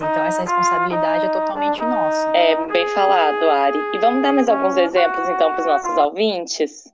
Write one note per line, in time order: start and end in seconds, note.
0.01 0.46 D#4
0.46 0.90 F4
0.90 1.55 D#4
1.55 1.77 D4
1.78 2.68 D#4
2.69 4.48 G#4
4.48 4.93 C#4
4.95 5.84 F#4
5.84 6.05 F4